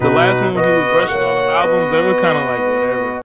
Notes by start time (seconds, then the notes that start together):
0.00 B2 D#4 F#4 B4
0.54 B3 F#4 B4 D#5
1.08 A#3 C#5 F#5
1.60 B3 B4 D#5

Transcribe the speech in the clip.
the last one when he was rushing all them albums, they were kind of like whatever.